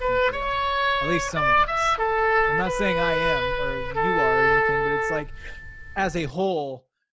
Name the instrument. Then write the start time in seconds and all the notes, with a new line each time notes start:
oboe
0.00 B4
0.31 C#5
1.35 D5
1.67 E5
1.98 A4
2.65 B4
3.94 A4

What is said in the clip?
think we are. At least some of us. I'm not saying I am or you are or anything, but it's like as a whole,